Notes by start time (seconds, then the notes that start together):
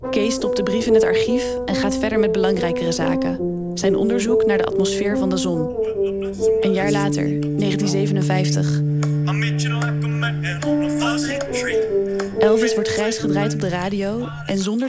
0.03 C4
0.41 B3
0.87 A3
1.27 B3
1.69 C4
2.12 A3
2.56 B3
3.00 C4
3.38 F3
3.82 G3
4.26 A3
4.69 G3
5.10 C4
5.53 B3
5.74 A3
5.94 G3
6.39 A3
6.80 D3
10.62 D4
11.27 C#4
11.50 B3
11.69 A3
11.89 G3
12.35 A3
13.19 D3